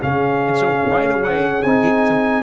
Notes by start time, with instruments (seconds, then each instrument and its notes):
0.00 tuba C#3, trombone C#4, horn G#4, trumpet F5
0.86 tuba C#4
1.23 trumpet F#5
1.62 tuba C4, trombone D#4, trumpet G#5